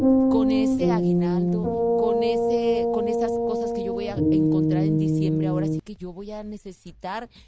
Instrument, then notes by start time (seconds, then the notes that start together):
tuba
0.00 C4
0.80 F3
1.64 A#3
4.16 D#3